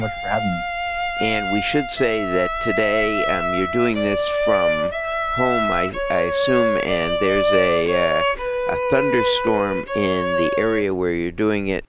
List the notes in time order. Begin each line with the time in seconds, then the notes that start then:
0.00 F5
1.96 E5
3.94 D5
4.91 E5
5.93 C#5
6.86 D5
7.87 C#5
8.37 B4
9.87 C#5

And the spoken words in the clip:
much for having me. And we should say that today um, you're doing this from home, I, I assume, and there's a uh, a thunderstorm in the area where you're doing it